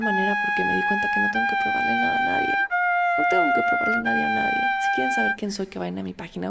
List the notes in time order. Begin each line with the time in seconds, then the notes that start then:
0.00 G#5
1.34 G5
2.70 F5
4.04 G5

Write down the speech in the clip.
manera porque me di cuenta que no tengo que probarle nada a nadie. No tengo que probarle nadie a nadie. Si quieren saber quién soy, que vayan a mi página